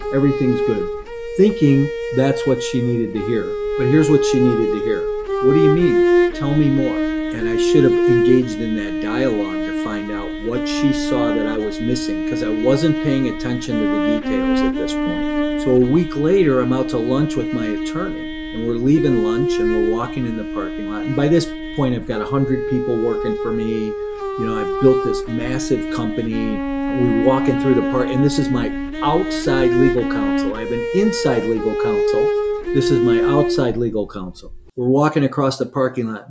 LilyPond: \new Staff \with { instrumentName = "viola" } { \time 4/4 \tempo 4 = 57 gis'4 ais'2 gis'4~ | gis'4 g'8 f'8 dis'4 f'4 | dis'2 d'4 dis'4~ | dis'4 d'8 c'8 d'4 dis'4~ |
dis'2 f'4 dis'4~ | dis'4 gis'2 g'4 | dis'4 cis'2~ cis'8 dis'8 | f'8 cis'8 ais'4 gis'4 f'4 | }